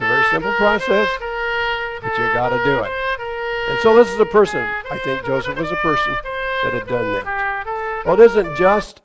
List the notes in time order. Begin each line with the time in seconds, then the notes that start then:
0.00 A4
0.40 A#4
0.79 C5
1.20 A#4
2.02 A4
2.42 A#4
2.84 C5
3.18 A#4
4.44 G#4
4.84 C5
5.23 A#4
5.43 B4
5.56 C5
5.62 D5
6.24 C5
6.86 B4
7.24 G4
7.65 A4
8.04 A#4
8.43 D5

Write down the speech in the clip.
a very simple process, but you got to do it. And so this is a person, I think Joseph was a person that had done that. Well, it isn't just